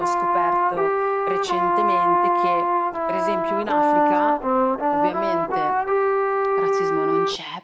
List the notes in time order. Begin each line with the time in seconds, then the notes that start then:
0.00 F4
0.76 G4
1.47 F4
2.93 E4
3.68 D4
4.42 C4
4.79 D4
5.12 E4
5.50 F#4
5.87 G4